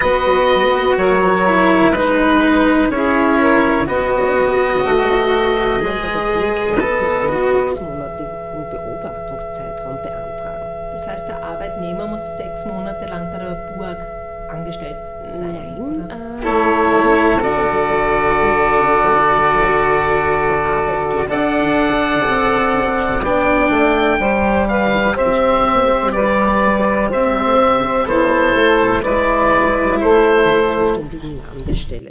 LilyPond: <<
  \new Staff \with { instrumentName = "oboe" } { \time 4/4 \tempo 4 = 62 dis''4 cis''4 b'4 cis''4 | dis''1 | e''1~ | e''1~ |
e''4 cis''4 d''2~ | d''2 fis''2 | g''4. f''8 e''4 d''4 | e''4 c''4 d''4 c''4 | }
  \new Staff \with { instrumentName = "saxophone" } { \time 4/4 b'4 ais'4 b'4 gis'8 ais'8 | b'1~ | b'1~ | b'1~ |
b'4 a'2.~ | a'2 d''2~ | d''4 c''8 b'8 c''4 b'4 | c''4 e'4 b'4 a'4 | }
  \new Staff \with { instrumentName = "cello" } { \time 4/4 fis'4. e'8 dis'4 e'4 | fis'2 gis'4 a'8 fis'8 | gis'1~ | gis'1~ |
gis'4 e'4 fis'2~ | fis'2 a'2 | d'4 g'2.~ | g'4 a'4 e'2 | }
  \new Staff \with { instrumentName = "bassoon" } { \time 4/4 b4 fis4 gis4 cis'4 | b4 a4 gis4 b4 | e1~ | e1~ |
e4 a4 d2~ | d2 d'4 c'4 | b8 a8 g4 c'4 g4 | c'4 b8 a8 gis4 a4 | }
>>